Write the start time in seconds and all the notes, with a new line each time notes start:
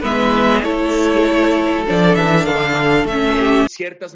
0.00 G#3 B3 B4 E5
0.62 A3 E4 A4 C#5
1.86 F3 D4 D5
2.15 E3 E5
2.45 D3 F5
3.04 A3 E5
3.11 C#4
3.37 G4